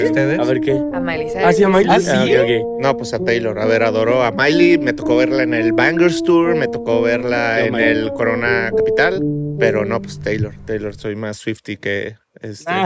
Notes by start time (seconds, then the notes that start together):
0.00 D#4
0.68 D4
0.91 C4
1.14 A#3
1.38 A3
1.61 G3
1.81 F3
2.25 A#3
3.18 F#3
3.61 B3
4.05 C#4
4.50 D4
5.01 D#4
5.56 E4
6.44 A#3
6.89 B3
7.32 C#4
7.79 D4
8.02 C#4
8.21 B3
8.44 G3
8.70 A3
9.15 D3
9.57 G3